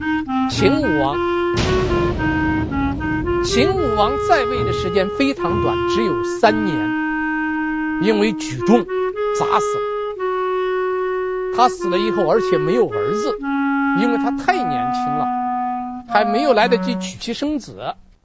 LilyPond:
\new Staff \with { instrumentName = "clarinet" } { \time 4/4 \tempo 4 = 112 dis'8 c'8 cis'8 dis'8 f'4 fis'8 f'8 | dis'4 cis'8 dis'8 f'8 g'8 gis'4~ | gis'2 f'2 | dis'1 |
f'8 fis'8 gis'2 fis'4~ | fis'2 f'4 fis'4 | gis'4 cis'2 b4~ | b2 ais4 fis4 | }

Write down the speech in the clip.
秦武王，秦武王在位的时间非常短，只有三年，因为举重砸死了。他死了以后，而且没有儿子，因为他太年轻了，还没有来得及娶妻生子，